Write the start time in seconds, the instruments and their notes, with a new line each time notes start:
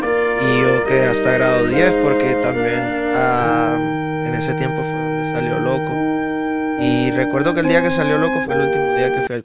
0.00 tuba A#3, cello F4, horn A#4, trumpet D5
0.42 tuba G#3
0.63 tuba A#3
0.85 tuba G3, cello D#4, trumpet D#5
1.68 tuba G#3, horn C5, trumpet F5
2.53 tuba A#3, cello D4, horn A#4
3.37 tuba D#3, cello D#4, trumpet G5
5.91 tuba D#4
6.77 tuba D4
7.61 tuba C4, horn C5, trumpet G#5
8.45 tuba A#3, horn G4, trumpet G5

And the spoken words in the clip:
y yo quedé hasta grado 10 porque también ah, en ese tiempo fue donde salió Loco. Y recuerdo que el día que salió Loco fue el último día que fui al